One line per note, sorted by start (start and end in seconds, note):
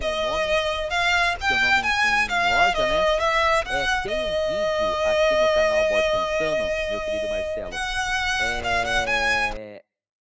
0.01 0.90 D#5
0.90 1.35 F5
1.40 1.83 G5
1.83 2.28 G#5
2.29 2.74 F5
2.74 3.19 D#5
3.19 3.64 E5
3.65 4.07 F#5
4.07 7.71 D#5
7.71 8.62 F#5
8.63 8.85 F5
8.85 9.06 F#5
9.06 9.51 G#5